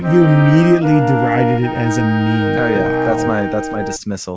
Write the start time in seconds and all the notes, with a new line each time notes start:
0.00 C4 D#4 G4 D#5
0.80 A#3 D4 A#4 F5
1.59 D#4 G5
2.39 D#3